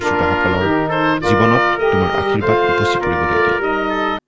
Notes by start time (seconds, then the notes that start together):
0.00 A#3 D4 F4 A#4
0.60 D#3 D#4 G4
0.88 A4 C5
1.19 A#3 F4 A#4 D5
1.77 A3 G4 D#5
2.11 G3
2.40 A3 F4 C5 F5
3.00 A#3 A#4 D5
3.30 A3
3.58 G3 D#4 D#5
3.89 A4